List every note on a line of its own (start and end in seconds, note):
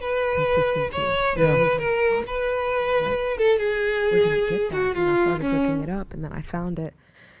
0.00 0.90 B4
0.92 1.36 C#5
1.36 1.78 B4
1.78 2.23 A#4
2.27 3.37 B4
3.37 3.59 A4
3.59 4.71 G#4
4.72 4.94 F#4
4.94 5.39 F4
5.40 5.85 C#4